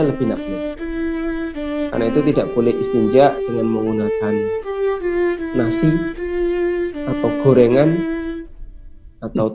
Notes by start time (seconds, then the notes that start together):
0.00 C4
0.36 D4
0.78 E4
1.54 D4
1.93 C4
2.32 G4
3.86 A4
4.63 G4
5.00 F4
5.38 E4
6.16 F4
6.93 D4
7.69 E4